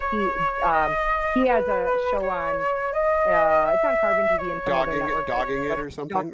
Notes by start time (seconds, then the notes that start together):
0.00 C#5
0.72 D#5
1.46 B4
2.21 C#5
2.93 D#5
3.65 E5
4.37 C#5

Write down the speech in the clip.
he um he has a show on uh it's on carbon tv and some other Dogging it, dogging it or something, dog-